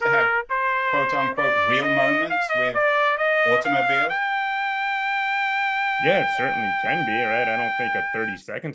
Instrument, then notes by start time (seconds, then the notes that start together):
trumpet
0.00 A#4
0.49 C5
1.36 D5
1.82 D#5
2.29 F5
2.49 D#5
2.74 D5
3.17 D#5
3.64 F5
4.09 G5